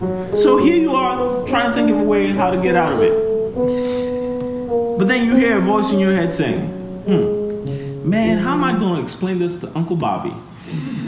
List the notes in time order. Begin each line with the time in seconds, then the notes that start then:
0.00 F#3
0.31 G#3
0.59 F#3
1.16 B3
1.49 C#4
1.74 D4
2.35 C#4
2.64 B3
2.93 A3
3.55 B3
4.68 A#3
5.30 C4
5.89 C#4
6.47 F#3
7.05 G#3
7.63 C#3
8.25 F3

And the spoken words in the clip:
so here you are trying to think of a way how to get out of it. But then you hear a voice in your head saying, hmm, man, how am I going to explain this to Uncle Bobby?